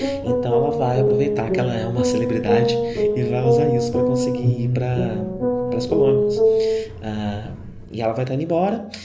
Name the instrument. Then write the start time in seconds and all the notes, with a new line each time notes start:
tuba
0.00 C#4
0.26 B3
0.48 A#3
0.94 G#3
1.48 F#3
1.96 B3
2.45 A#3
2.95 G#3
3.43 A#3
3.93 B3
4.42 B2
4.96 F#3
5.40 B3
5.90 G#3
6.36 A3